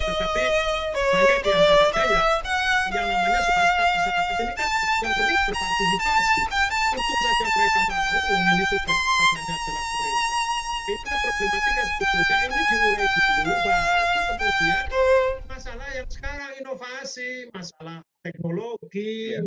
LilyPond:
\new Staff \with { instrumentName = "violin" } { \time 4/4 \tempo 4 = 125 dis''2 cis''4 d''4 | e''4 fis''4 f''2~ | f''4. a''4 g''4 ais''8~ | ais''8 a''4 g''8 a''8 ais''4 a''8~ |
a''8 g''2 c'''4 ais''8~ | ais''2. gis''4~ | gis''4 g''4 gis''4 g''4 | f''2 g''4 c''4 | }